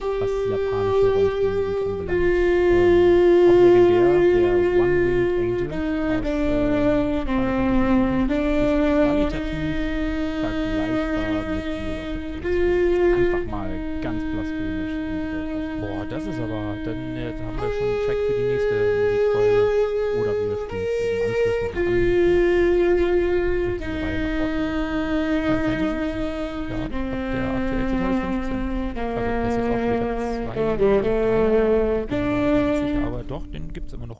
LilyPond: \new Staff \with { instrumentName = "viola" } { \time 4/4 \tempo 4 = 58 g'2 f'2~ | f'4. dis'8 d'4 c'4 | d'4 dis'2. | f'4 dis'2.~ |
dis'4 gis'2. | ais'4 f'2 dis'4~ | dis'2 c'2 | ais4. a16 g16 a4 d'4 | }